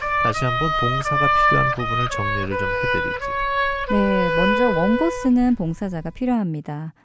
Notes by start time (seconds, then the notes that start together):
0.00 D5
0.33 D#5
1.04 D5
1.78 D#5
2.09 C#5
2.50 B4
3.20 C#5
3.87 B4